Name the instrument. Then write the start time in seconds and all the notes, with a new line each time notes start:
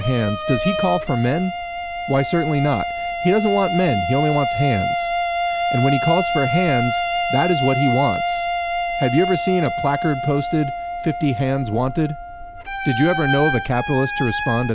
violin
0.00 D#5
1.06 F5
12.65 G5
13.70 G#5